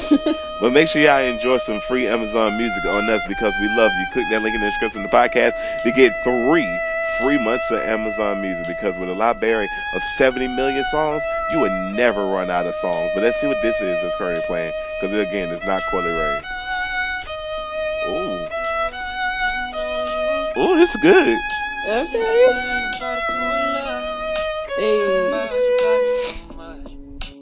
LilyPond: \new Staff \with { instrumentName = "violin" } { \time 4/4 \tempo 4 = 73 dis''2. f''4 | g''4 gis''4 e''2~ | e''2.~ e''8 gis''8~ | gis''8 fis''4 e''4 dis''4.~ |
dis''2. e''4 | fis''4 dis''4. e''8 fis''4 | dis''4 gis''2 fis''4 | e''4 dis''4 cis''4 b'4 | }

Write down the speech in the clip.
But make sure y'all enjoy some free Amazon music on us because we love you. Click that link in the description of the podcast to get three free months of Amazon music because with a library of 70 million songs, you would never run out of songs. But let's see what this is that's currently playing because again, it's not Coi Leray. Ooh. Ooh, this is good. Okay. Hey.